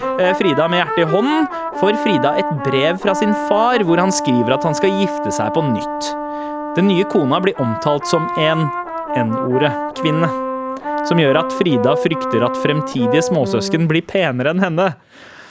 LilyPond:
\new Staff \with { instrumentName = "trombone" } { \time 4/4 \tempo 4 = 139 c'8 d'8 e'4 a'8 g'8 fis'8 e'8 | d'2 cis'4 d'4~ | d'8 cis'8 d'2.~ | d'1~ |
d'4. e'4 f'4.~ | f'8 e'8 d'8 c'8 d'4 c'4~ | c'4 d'4 c'4 b4 | c'2 b4 g4 | }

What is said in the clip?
eh, Frida med hjertet i hånden, får Frida et brev fra sin far hvor han skriver at han skal gifte seg på nytt. Den nye kona blir omtalt som en N-ordet kvinne som gjør at Frida frykter at fremtidige småsøsken blir penere enn henne.